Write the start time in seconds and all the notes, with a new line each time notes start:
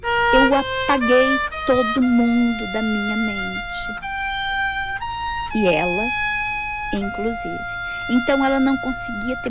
0.03 A#4
0.50 C5
1.00 D5
1.50 D#5
2.01 F5
4.02 G5
5.00 A#5
5.50 G#5
7.00 F5